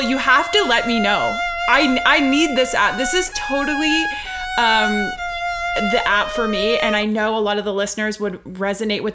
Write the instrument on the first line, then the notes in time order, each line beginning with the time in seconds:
violin
0.00 F5
2.81 F#5
3.32 G#5
4.24 F#5
5.17 F5
6.09 D#5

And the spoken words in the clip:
You have to let me know. I i need this app. This is totally um the app for me and i know a lot of the listeners would resonate with